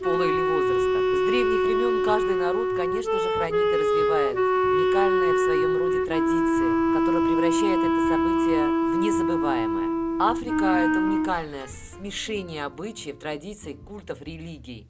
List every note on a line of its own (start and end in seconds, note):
0.00 3.03 F#4
3.03 3.47 A4
3.49 4.32 G#4
4.32 6.06 F#4
6.08 10.43 E4
10.44 11.31 D#4